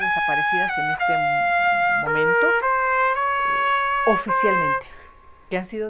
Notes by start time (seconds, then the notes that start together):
0.00 G#5
0.69 F#5
0.99 F5
2.06 A#4
2.61 C5
3.15 C#5
4.28 C5